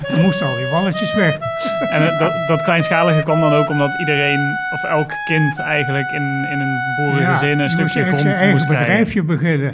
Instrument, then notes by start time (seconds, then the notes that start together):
clarinet
0.02 C#5
0.92 D#5
1.40 E5
2.77 D#5
3.27 E5
3.69 F#5
5.08 G#5
5.56 F#5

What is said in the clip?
er moesten al die walletjes weg. en dat, dat kleinschalige kwam dan ook omdat iedereen, of elk kind eigenlijk in, in een boerengezin een stukje grond moest krijgen. eigen bedrijfje beginnen.